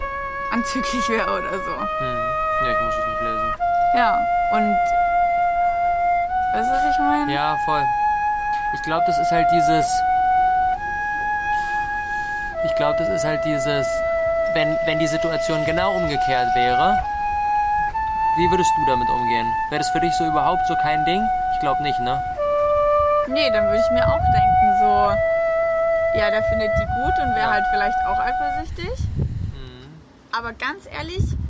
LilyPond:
\new Staff \with { instrumentName = "flute" } { \time 4/4 \tempo 4 = 67 cis''2 dis''2 | f''2. fis''4 | gis''2 f''4 fis''4 | gis''2 e''2~ |
e''2 fis''4 gis''4 | a''2 fis''2~ | fis''4 d''4 e''4 fis''4 | e''2 fis''2 | }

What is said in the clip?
anzüglich wäre oder so. Mhm. Ja, ich muss es nicht lesen. Ja, und weißt du, was ich meine? Ja, voll. Ich glaube, das ist halt dieses. Ich glaube, das ist halt dieses. Wenn, wenn die Situation genau umgekehrt wäre, wie würdest du damit umgehen? Wäre das für dich so überhaupt so kein Ding? Ich glaube nicht, ne? Nee, dann würde ich mir auch denken, so, ja, der findet die gut und wäre Ja. halt vielleicht auch eifersüchtig. Aber ganz ehrlich,